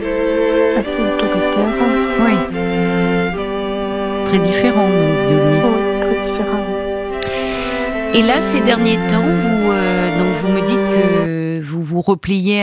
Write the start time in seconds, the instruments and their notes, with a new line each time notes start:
0.00 cello A3, viola E4, violin A4 C5
0.83 cello B3, viola D4, violin G4 D5
1.65 cello C4, viola C4, violin E5
2.07 viola B3
2.49 cello F3, viola C4, violin A4 F5
3.32 cello G3, viola B3, violin G4 D5
7.07 viola C4, cello C4, violin E5
7.51 cello B3
7.92 cello A3, violin A4
8.33 cello G3
8.75 cello F3, violin F5
9.57 cello A#3, viola D4, violin A#4
10.02 cello A3
10.41 cello G3, viola G4, violin D5